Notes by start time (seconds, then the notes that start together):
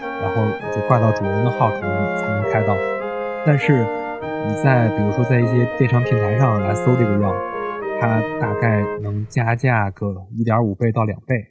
0.00 A#3 C#4 A#4 G5
0.60 G#3 D#4 C5 G#5
1.23 G3 A#4 G5
1.53 C5
1.77 F3 G#3 C#5 F5
2.41 G3 A#3 E5
2.68 C5
2.99 G#3 G#4 F5
3.60 A#3 D4 A#4
4.19 D#3 D#4 G5
4.79 D#4
5.13 C#4
5.40 C4 G#4 D#5
5.71 A#3 A#4
6.01 G#3 G#4 C5
6.33 F#3
6.58 F3 F5
7.20 A#3 F4 C#5
7.51 G#3 A#4
7.66 G#4
7.79 G3 D#4 A#4 D#5
8.13 D#3
8.42 G#3 C5
8.73 G#4